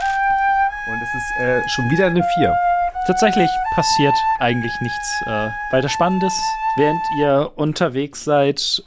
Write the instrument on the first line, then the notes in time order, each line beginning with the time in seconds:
flute
0.00 G5
0.69 G#5
2.17 F5
2.92 F#5
3.64 A5
4.37 G#5
5.85 A5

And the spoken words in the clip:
Und es ist äh, schon wieder eine 4. Tatsächlich passiert eigentlich nichts äh, weiter Spannendes, während ihr unterwegs seid.